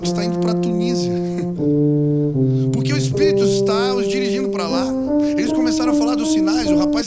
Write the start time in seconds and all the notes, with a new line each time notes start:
0.01 F3
1.58 D3
2.34 C3
3.12 G3
4.69 C4
5.06 D4
5.48 D#4
5.85 D4
6.21 D#4
6.64 D4